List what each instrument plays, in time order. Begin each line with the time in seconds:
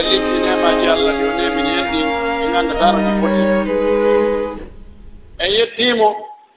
0.00 cello C4, viola D#4, violin G#4 D#5
0.94 viola C#4, cello C#4, violin F5
1.86 cello A#3, violin A#4
2.73 viola D#4, violin D#5
2.80 cello G3
3.22 violin C#5
3.65 cello G#3, violin G#4 B4